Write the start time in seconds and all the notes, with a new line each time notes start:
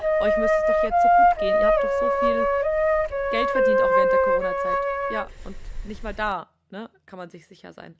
0.00 D#5
0.90 F5
1.36 D#5
1.76 C#5
2.62 D#5
3.10 C#5
3.53 C5
4.39 C#5